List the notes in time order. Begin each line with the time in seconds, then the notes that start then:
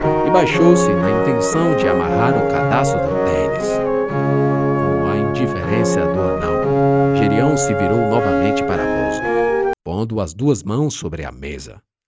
0.00 D#3 D#4 F#4 A#4
0.49 F3 C#4 G#4 C#5
1.01 F#3 A#4 D#5
1.55 G#3 C4 G#4
1.80 F#3
2.02 F3 C#4 F5
2.31 D#3
2.57 C#3
2.82 A#4
2.95 C5
3.08 F#3 A#4 D#5
3.58 G#3 C4 G#4
3.85 C#5
4.09 C#3 G#3 F4
5.63 F3 C#4 G#4
6.15 F#3 A#4 D#5
6.40 G#3 C4 G#4
6.63 C#3 C#4 F5
8.18 C#4
8.72 C4 D#4 G#5
9.21 A#3 F4 A#4
9.48 G4
9.64 G5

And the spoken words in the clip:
e baixou-se na intenção de amarrar o cadastro do tênis com a indiferença do anão, Gerião se virou novamente para Bozo, pondo as duas mãos sobre a mesa.